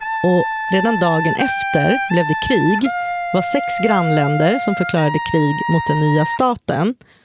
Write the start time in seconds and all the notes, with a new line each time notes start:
0.00 A5
1.39 G5
2.09 A5
2.83 F5
4.96 A#5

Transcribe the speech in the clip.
Och redan dagen efter blev det krig. var sex grannländer som förklarade krig mot den nya staten.